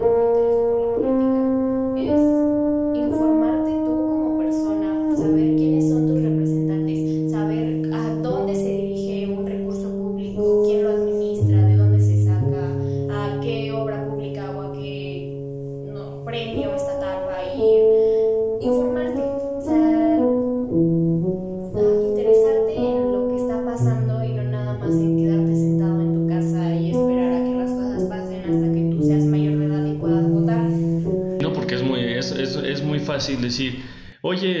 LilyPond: \new Staff \with { instrumentName = "tuba" } { \time 4/4 \tempo 4 = 58 ais4 c'4 d'4 dis'4~ | dis'4 dis2. | g2 gis4 gis,4 | cis1 |
cis'4 a4 b8 cis'8 dis'8 b8 | e8 fis8 gis8 a8 b4 b,4 | e2 b4 fis8 e8 | d4 e4 fis2 | }